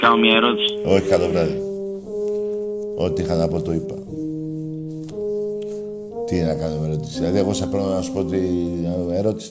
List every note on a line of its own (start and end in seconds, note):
0.00 1.02 G#3
1.02 2.03 G3
2.05 3.05 G#3
3.05 4.07 G3
4.08 5.09 D#3
5.10 6.11 G#3
6.11 7.12 A#3
7.14 9.17 C4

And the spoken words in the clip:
κάνω μια ερώτηση. Όχι, καλό βράδυ. Ό,τι είχα να πω το είπα. Τι να κάνουμε ερώτηση. Δηλαδή, εγώ σε παίρνω να σου πω τι ερώτηση,